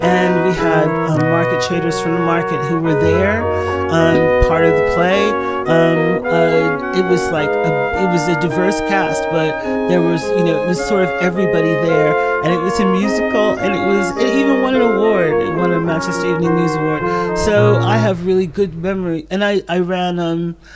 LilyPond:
<<
  \new Staff \with { instrumentName = "trumpet" } { \time 4/4 \tempo 4 = 106 b'4. cis''8 dis''4 cis''4~ | cis''4 b'4 cis''4 dis''4 | e''4 cis''4 dis''4 f''4 | fis''4 f''2 g''4~ |
g''4 gis''2 f''4 | dis''4 f''4 cis''4 dis''4 | f''4 dis''4 f''8 dis''8 cis''8 c''8 | ais'4 c''2 ais'4 | }
  \new Staff \with { instrumentName = "horn" } { \time 4/4 fis'4 gis'8 ais'8 b'4 ais'4~ | ais'4 gis'4 fis'2 | gis'4 fis'2 gis'4 | fis'4 b'4 ais'2~ |
ais'4 gis'4 c''4 cis''4 | c''2 ais'4 gis'8 fis'8 | f'4 ais'4 f'2 | ais'2 a'4 f'4 | }
  \new Staff \with { instrumentName = "trombone" } { \time 4/4 dis'4 e'4 fis'2~ | fis'4 dis'8 e'8 dis'8 cis'8 b4~ | b4 cis'4 b8 ais8 b8 cis'8~ | cis'4 dis'4 d'4 dis'4~ |
dis'2 gis'2~ | gis'4 f'2 dis'4 | cis'2 c'4 ais8 c'8 | cis'4 fis'4 f'8 dis'8 cis'4 | }
  \new Staff \with { instrumentName = "tuba" } { \time 4/4 b4 e4 b,4 fis4~ | fis4 gis4 ais4 b4 | gis4 ais4 b2~ | b8 ais8 gis4 ais4 dis'4 |
cis'4 c'4 gis4 cis'4 | gis4 a4 ais4 c'4 | cis'4 g4 a4 ais8 gis8 | fis8 f8 dis4 f4 ais,4 | }
>>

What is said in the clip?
And we had um, market traders from the market who were there, um, part of the play. Um, uh, it was like a, it was a diverse cast, but there was, you know, it was sort of everybody there, and it was a musical, and it was, it even won an award. It won a Manchester Evening News Award. So I have really good memories memory, and I I ran um